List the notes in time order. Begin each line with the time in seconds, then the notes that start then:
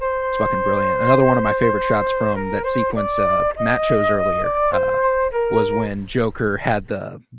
0.00 C5
2.35 A#4
2.63 C5
2.95 D5
3.56 D#5
4.44 D5
4.72 C5
5.31 A#4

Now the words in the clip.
it's fucking brilliant. Another one of my favorite shots from that sequence uh Matt chose earlier uh was when Joker had the